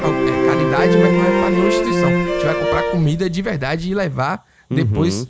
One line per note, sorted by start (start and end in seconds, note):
0.00 0.75 C3
0.00 0.75 E4
0.00 0.76 G4
0.00 2.25 C5
0.75 1.13 F3
0.75 3.00 F4
0.75 1.13 A4
1.13 1.49 G3
1.13 1.50 A#4
1.49 1.86 A3
1.49 2.61 C5
1.89 2.26 F3
2.27 3.02 A#3
2.27 3.02 D5
2.61 2.98 A#4